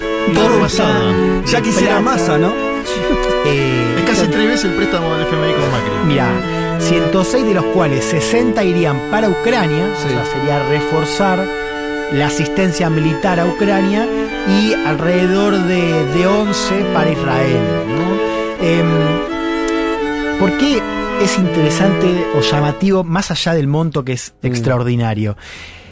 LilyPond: <<
  \new Staff \with { instrumentName = "violin" } { \time 4/4 \tempo 4 = 84 cis''8 b'8 a'4 b'4 cis''4 | d''4 e''4 fis''4 d''4 | e''4. d''8 cis''2 | fis''1~ |
fis''2 a''2 | g''4 fis''2 e''8 d''8 | cis''8 d''8 cis''4 d''4 e''4 | fis''4 e''4 d''4 cis''4 | }
  \new Staff \with { instrumentName = "violin" } { \time 4/4 e'4 fis'4 e'2 | b'4 a'2 b'4~ | b'4 a'8 gis'8 a'2~ | a'1~ |
a'1~ | a'2 d''8 cis''8 b'8 a'8 | gis'4 a'4 gis'4 a'4~ | a'4 b'4 a'8 gis'8 a'4 | }
  \new Staff \with { instrumentName = "viola" } { \time 4/4 a8 b8 cis'4 b4 a8 cis'8 | fis'4 e'4 d'8 e'8 fis'4 | b4 e'2. | d'1~ |
d'2 e'8 d'8 e'8 cis'8 | d'8 e'8 fis'8 e'8 fis'4 b4 | e'2 d'4 e'4 | d'4. b8 e'2 | }
  \new Staff \with { instrumentName = "cello" } { \time 4/4 a8 gis8 fis4 gis4 a4 | b4 cis'4 d'8 cis'8 b8 a8 | gis8 fis8 e4 a4 a,4 | d1 |
d'2 cis'8 b8 cis'8 a8 | b8 cis'8 d'8 cis'8 b8 a8 gis8 fis8 | e4 a4 b4 cis'4 | d'4 gis4 e4 a4 | }
>>